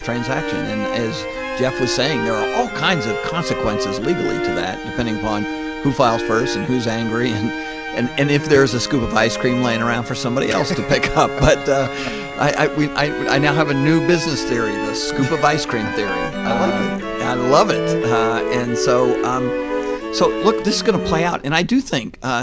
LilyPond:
<<
  \new Staff \with { instrumentName = "violin" } { \time 4/4 \tempo 4 = 90 g''2 gis''4 g''4 | f''4 dis''4 f''4 g''4~ | g''4 gis''4 g''2~ | g''4 dis''2 f''4~ |
f''2.~ f''8 fis''8~ | fis''8 gis''4 a''4 fis''4 g''8~ | g''8 fis''4 e''4 d''8 cis''8 b'8 | a'4 b'4 cis''4 dis''4 | }
  \new Staff \with { instrumentName = "violin" } { \time 4/4 ais'4 c''2 ais'8 dis''8 | c''2 ais'2~ | ais'1~ | ais'4 c''2 cis''4~ |
cis''2.~ cis''8 b'8~ | b'4. a'2 b'8 | cis''8 d''4 cis''8 b'8 a'4 gis'8 | fis'4. gis'8 a'4. g'8 | }
  \new Staff \with { instrumentName = "viola" } { \time 4/4 dis'2~ dis'8 f'8 g'4 | gis'4 g'4 f'4 dis'4~ | dis'4 f'4 dis'2~ | dis'2 gis'2~ |
gis'2.~ gis'8 fis'8~ | fis'8 e'2 d'4.~ | d'8 b4 e'2~ e'8 | fis'8 e'8 d'4 e'4 a4 | }
  \new Staff \with { instrumentName = "cello" } { \time 4/4 dis'8 d'8 c'8 ais8 c'8 d'8 dis'8 c'8 | gis8 ais8 c'4 d'4 dis'4~ | dis'4 d'4 dis'2 | dis4 gis2 cis4~ |
cis2~ cis8 cis'4 dis'8~ | dis'8 e'4 cis'4 d'4 b8~ | b8 g4 a8 gis8 e8 a4 | d'8 cis'8 b4 a4 fis4 | }
>>